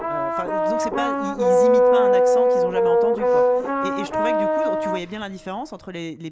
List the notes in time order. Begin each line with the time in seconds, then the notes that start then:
0.00 E4
0.46 D#4
0.93 C#4
1.36 B3
2.72 A#3
3.18 B3
3.65 C#4
4.11 D#4